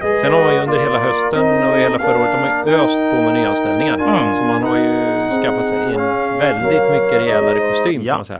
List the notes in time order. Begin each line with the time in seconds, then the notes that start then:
0.00 G#3 G#4 B4 D#5
0.36 F#4
0.64 A#3 F4 A#4 D5
1.33 C4 D#4 D#5
1.65 A4
1.98 A#3 D4 A#4 F5
2.65 D#4 G5
3.97 D4 F4 G#5
4.60 D#4 F#5
5.29 C4 G#4
5.91 C#4 F5
6.59 F#3 A#3 C#5
7.25 G#3 D#4 D#5
7.58 C5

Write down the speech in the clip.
Sen har man ju under hela hösten och hela förra året har man ju öst på med nyanställningar. Mm. Så man har ju skaffat sig en väldigt mycket rejälare kostym kan Ja, man säga.